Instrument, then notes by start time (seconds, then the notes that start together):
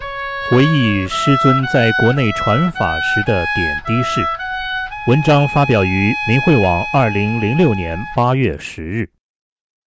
oboe
0.00 C#5
1.09 E5
1.62 F#5
2.15 E5
2.74 F#5
3.26 G#5
3.84 E5
4.38 F#5
4.90 G#5